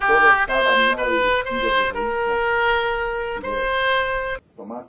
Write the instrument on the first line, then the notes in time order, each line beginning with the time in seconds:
oboe
0.00 G4
0.48 C5
0.97 B4
1.44 C5
1.94 A#4
3.42 C5